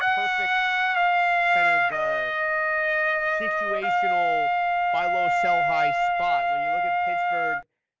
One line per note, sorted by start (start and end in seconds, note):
0.00 0.95 F#5
0.96 1.91 F5
1.91 3.81 D#5
3.82 7.63 F5